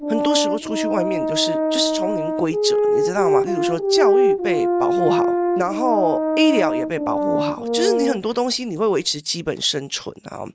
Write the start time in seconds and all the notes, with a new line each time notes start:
0.00 D4
0.61 D#4
2.49 G#4
3.15 G4
3.45 F4
3.77 G4
4.38 F4
5.66 D#4
6.95 D4
7.57 A#3